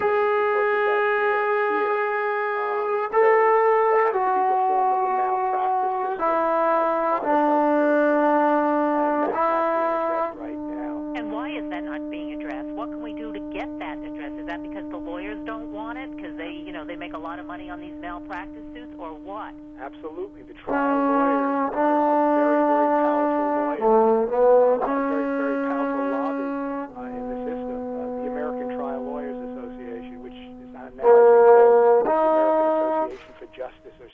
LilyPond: \new Staff \with { instrumentName = "trombone" } { \time 4/4 \tempo 4 = 58 gis'2. a'4 | fis'2 e'4 d'4~ | d'4 e'4 d'2~ | d'1~ |
d'1 | cis'4 d'2 a8 b8 | cis'2 b2~ | b2 ais4 dis'4 | }